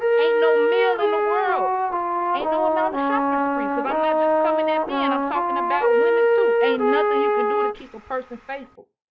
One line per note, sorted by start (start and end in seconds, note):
0.00 0.97 A#4
0.99 1.47 G#4
1.47 1.91 F#4
1.91 2.39 F4
2.43 2.91 D#4
2.92 3.88 C#4
3.89 4.86 D#4
4.87 5.33 C#4
5.33 5.81 F4
5.81 6.77 A#4
6.78 7.75 G#4